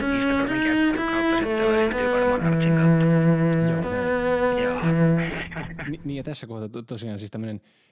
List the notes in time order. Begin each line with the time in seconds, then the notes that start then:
0.00 C#4
0.47 D#4
0.96 E4
1.43 A3
1.92 B3
2.40 E3
3.82 B3
4.81 E3